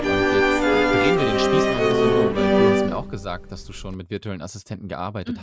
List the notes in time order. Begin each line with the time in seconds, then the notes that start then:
0.00 B3 D4 G4 G5
0.60 G#4 F5
0.88 G4
1.15 G3 C4 D#5
1.75 C3 A3 F#4
2.32 G3 B3 G4 D5